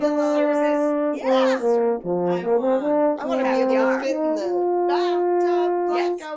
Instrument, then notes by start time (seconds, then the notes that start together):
horn
0.00 D4
1.21 C4
1.59 A#3
2.04 F3
2.42 A#3
2.59 C4
2.80 D4
3.23 C4
4.05 D#4
4.40 F4